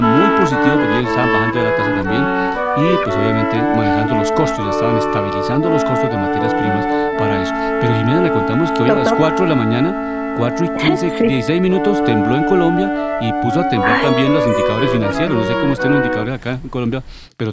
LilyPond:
<<
  \new Staff \with { instrumentName = "flute" } { \time 4/4 \tempo 4 = 118 a'4. b'8 cis''4 b'4 | a'4 d''4 e''4 fis''4 | e''4 d''2 e''4 | fis''2 e''2~ |
e''1~ | e''2. fis''4~ | fis''4. e''8 fis''4. e''8 | d''4 cis''8 d''16 e''16 cis''4 b'4 | }
  \new Staff \with { instrumentName = "oboe" } { \time 4/4 e'4 fis'8 gis'8 a'4 gis'4 | fis'4. b'8 a'2~ | a'1~ | a'1~ |
a'1~ | a'1~ | a'2. cis''4~ | cis''8 b'4 ais'16 gis'16 ais'4 fis'4 | }
  \new Staff \with { instrumentName = "clarinet" } { \time 4/4 cis'4 d'4 e'4. d'8 | cis'4 b8 g'8 fis'8 e'4 d'8~ | d'8 cis'8 fis'2 cis'4 | d'2 cis'2~ |
cis'1~ | cis'2. d'4~ | d'2. cis'4 | d'8 fis'8 g'8 cis'8 fis'8 e'8 dis'4 | }
  \new Staff \with { instrumentName = "bassoon" } { \time 4/4 a4 d4 a,4 e4 | fis4 b4 cis'4 d'4 | a4 d2 a4 | d8 e8 fis8 d8 a2~ |
a1~ | a2. d4~ | d4 d'4. cis'8 b8 ais8 | b4 e4 fis4 b,4 | }
>>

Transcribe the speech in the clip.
muy positivo porque ellos estaban bajando de la tasa también y pues obviamente manejando los costos, ya estaban estabilizando los costos de materias primas para eso. Pero Jimena le contamos que hoy a las 4 de la mañana 4 y 15, 16 minutos tembló en Colombia y puso a temblar también los indicadores financieros. No sé cómo estén los indicadores acá en Colombia, pero